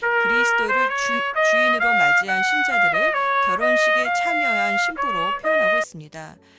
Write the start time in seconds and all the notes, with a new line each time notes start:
0.01 A#4
0.68 C5
0.89 C#5
1.34 D#5
1.79 F5
2.27 F#5
2.71 F5
2.93 D#5
3.13 C#5
3.59 D#5
4.04 F5
4.96 C#5
5.43 D#5